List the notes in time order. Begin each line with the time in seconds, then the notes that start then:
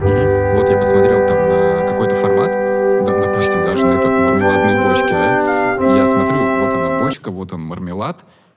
0.00 G2 B3 G4
0.67 G3
3.06 D5
3.73 C4 E5
4.38 B3 D4 G5
4.75 C4
5.10 D4
5.46 F5
5.76 C4 E5